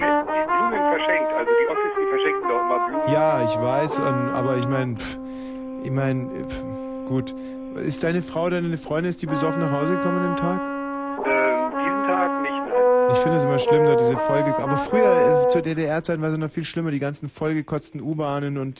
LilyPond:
\new Staff \with { instrumentName = "trombone" } { \time 4/4 \tempo 4 = 123 d'8 dis'8 f'8 d'8 dis'4 ais'8 gis'8 | g'4 f'4 dis'2 | cis'2 c'2~ | c'1~ |
c'2. cis'4~ | cis'2. dis'4 | cis'2 b2 | ais4 dis'4 cis'8 b4. | }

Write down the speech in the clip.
Blumen verschenkt. Also die Ossis, die verschenken doch immer Blumen. Ja, ich weiß, und, aber ich meine, ich meine, gut. Ist deine Frau, deine Freundin, ist die besoffen nach Hause gekommen an dem Tag? Diesen Tag nicht, nein. Ich finde es immer schlimm, da diese Vollge... Aber früher, äh, zur DDR-Zeit war es noch viel schlimmer, die ganzen vollgekotzten U-Bahnen und